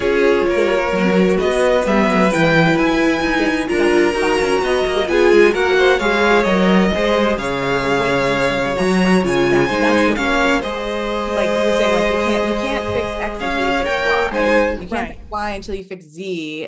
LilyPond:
<<
  \new Staff \with { instrumentName = "violin" } { \time 4/4 \tempo 4 = 130 cis''2. dis''4 | e''4 g''4 gis''2 | ais''2. gis''4 | fis''4 f''4 dis''2 |
f''2. ais''4 | gis''2 f''4 dis''4~ | dis''1~ | dis''4 f''4 g''4 gis''4 | }
  \new Staff \with { instrumentName = "violin" } { \time 4/4 gis'4 ais'2 b'4~ | b'1 | ais'2 dis''4 gis'4 | ais'8 c''8 cis''2 c''4 |
cis''1~ | cis''4 c''4 cis''4 c''4~ | c''1~ | c''4 cis''2 c''4 | }
  \new Staff \with { instrumentName = "viola" } { \time 4/4 f'2 fis'2 | b4 e'2. | f'4 fis'2 f'4 | fis'4 gis'4 ais'4 gis'4~ |
gis'2. fis'4 | f'4 dis'4 cis'4 gis'4~ | gis'1~ | gis'2 ais'4 dis'4 | }
  \new Staff \with { instrumentName = "cello" } { \time 4/4 cis'4 ais4 fis4 b4 | g8 fis8 e4 e'4 dis'4 | d'4 dis'8 cis'8 b8 ais8 b8 gis8 | ais4 gis4 fis4 gis4 |
cis2. fis4 | cis4 gis4 ais4 gis4~ | gis1~ | gis4 cis'4 ais4 gis4 | }
>>